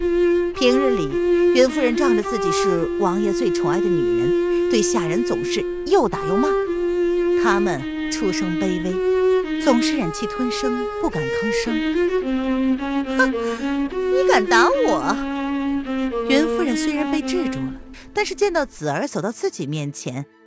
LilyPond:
\new Staff \with { instrumentName = "viola" } { \time 4/4 \tempo 4 = 108 f'4 g'4 f'4 dis'8 f'8 | g'4 f'2.~ | f'2. g'4 | f'2 dis'2 |
fis'4 dis'4 gis'2 | ais'4 dis'8 f'16 fis'16 c'4 cis'8 c'8 | ais8 cis'8 fis'4 f'8 dis'8 cis'4~ | cis'8 c'8 ais4 dis'8 cis'8 c'4 | }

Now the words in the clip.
平日里，云夫人仗着自己是王爷最宠爱的女人，对下人总是又打又骂。他们出生卑微，总是忍气吞声，不敢吭声。哼，你敢打我？云夫人虽然被制住了，但是见到子儿走到自己面前，